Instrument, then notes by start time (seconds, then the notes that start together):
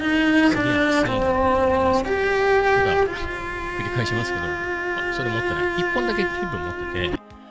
cello
0.00 D#4
0.55 D4
1.06 C4
2.05 G4
3.06 F4